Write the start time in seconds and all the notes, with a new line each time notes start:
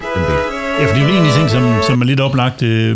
0.00 E4 G#4 B4 E5
0.25 D#4
0.47 C#4 C#5
0.73 A4
0.98 G#3 B4 D5
1.46 A3 A4 C#5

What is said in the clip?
den del. Ja, for det er jo en af de ting, som, som er lidt oplagt, øh,